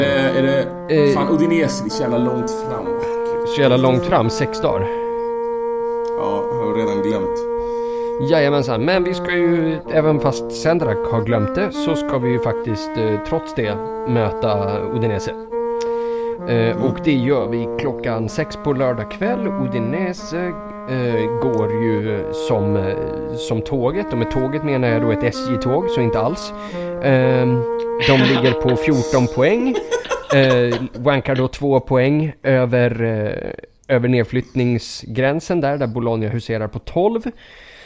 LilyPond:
\new Staff \with { instrumentName = "bassoon" } { \time 4/4 \tempo 4 = 64 f4 g4 a4 ais4 | f8 a8 ais2.~ | ais4. f4 ais,4 ais8 | c'8 d'8 ais8 dis'4 a4.~ |
a8 ais4 f4 ais,4 gis8~ | gis8 g4 gis4 ais4 dis8~ | dis4. dis'4 d'8 c'8 ais8 | gis8 f8 ais4 dis2 | }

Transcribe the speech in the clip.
det, är det... Eh. Fan, Udinese, det är så jävla långt fram. Så jävla långt fram, sex dagar. Ja, jag har redan glömt. Jajamensan, men vi ska ju, även fast Sendrak har glömt det, så ska vi ju faktiskt eh, trots det möta Udinese. Eh, Och det gör vi klockan sex på lördag kväll. Udinese eh, går ju som, eh, som tåget, och med tåget menar jag då ett SJ-tåg, så inte alls. Eh, de ligger på 14 poäng. Eh, wankar då två poäng över, eh, över nedflyttningsgränsen där, där Bologna huserar på 12.